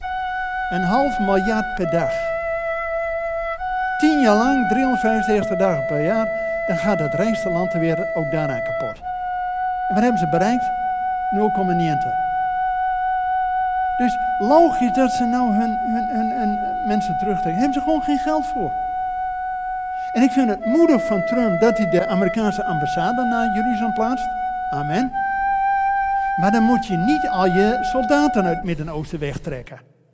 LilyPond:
\new Staff \with { instrumentName = "flute" } { \time 4/4 \tempo 4 = 67 fis''2 e''2 | fis''2 e''2~ | e''2 fis''2~ | fis''1~ |
fis''1~ | fis''2. e''4~ | e''4 fis''2. | g''2 fis''2 | }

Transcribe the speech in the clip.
Een half miljard per dag. Tien jaar lang, 365 dagen per jaar, dan gaat het rijkste land ter wereld ook daarna kapot. En wat hebben ze bereikt? 0,9. Dus logisch dat ze nou hun, hun, mensen terugtrekken. Hebben ze gewoon geen geld voor. En ik vind het moedig van Trump dat hij de Amerikaanse ambassade naar Jeruzalem plaatst. Amen. Maar dan moet je niet al je soldaten uit het Midden-Oosten wegtrekken.